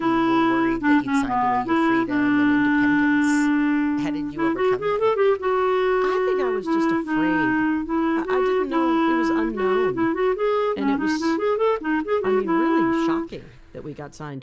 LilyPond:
\new Staff \with { instrumentName = "clarinet" } { \time 4/4 \tempo 4 = 145 e'2 d'8 cis'8 b4 | e'4 d'2.~ | d'2~ d'8 e'8 fis'8 gis'8 | a'8 g'8 fis'2. |
e'4 dis'2 e'4 | fis'4 e'2 fis'4 | e'8 fis'8 gis'4 cis'8 dis'8 e'8 gis'8 | a'8 dis'8 gis'8 fis'8 e'2 | }